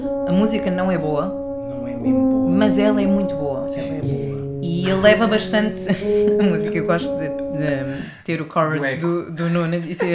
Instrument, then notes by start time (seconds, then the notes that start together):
tuba
0.00 C#4
2.04 C4
3.01 C#4
4.02 C#3
5.03 F#3
6.00 G#3
7.00 C#4